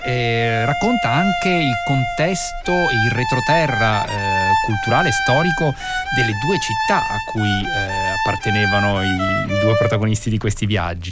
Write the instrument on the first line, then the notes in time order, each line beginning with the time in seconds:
violin
0.00 F5
2.63 G5
3.15 A5
3.68 G5
3.92 A5
4.07 A#5
4.18 A5
4.70 G5
5.80 F#5
6.05 G5
6.32 A5
7.36 F#5
7.63 G5
7.88 A5
8.40 G5
8.95 F#5
9.18 E5
9.49 D5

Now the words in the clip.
eh, racconta anche il contesto e il retroterra eh, culturale e storico delle due città a cui appartenevano i, i, due protagonisti di questi viaggi,